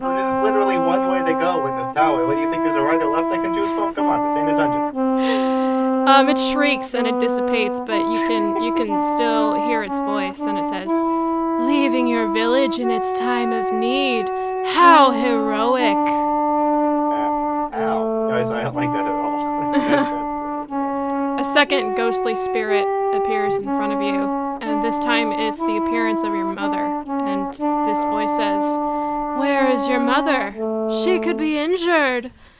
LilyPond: \new Staff \with { instrumentName = "saxophone" } { \time 4/4 \tempo 4 = 61 c'2 e'2 | d'4 c'2 b4 | e'4 d'4 cis'8 d'8 e'4~ | e'4 fis'2 cis'4 |
d'2 a4 d'4~ | d'4 cis'4 fis'4 g'4 | cis'4 d'4 e'4 d'8 cis'8 | d'2 cis'4 a4 | }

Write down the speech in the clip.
this is literally one way to go in this tower. What do you think? There's a right or left I can choose from? Come on, this ain't a dungeon. Um, it shrieks and it dissipates, but you can you can still hear its voice, and it says, "Leaving your village in its time of need. How heroic!" Uh, ow. No, I don't like that at all. that, that's low, man. A second ghostly spirit appears in front of you, and this time it's the appearance of your mother. And this Oh. voice says, Where is your mother? She could be injured.